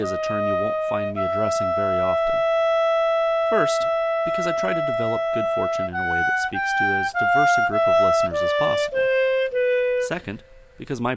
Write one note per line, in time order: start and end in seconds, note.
0.00 1.14 D#5
1.14 5.90 E5
5.91 6.51 F#5
6.52 7.12 G5
7.13 7.70 F5
7.70 8.30 E5
8.30 8.90 D5
8.92 9.51 C5
9.51 10.11 B4